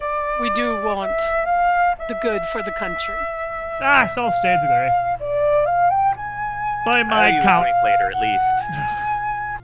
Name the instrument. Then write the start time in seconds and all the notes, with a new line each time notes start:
flute
0.00 D5
1.01 E5
1.45 F5
1.98 E5
4.20 F5
5.19 D5
5.65 F5
5.89 G5
6.16 G#5
7.14 F#5
7.60 F5
8.11 F#5
8.60 G#5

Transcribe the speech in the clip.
we do want the good for the country. Ah, it's all shades of grey. By my you count, later, at least.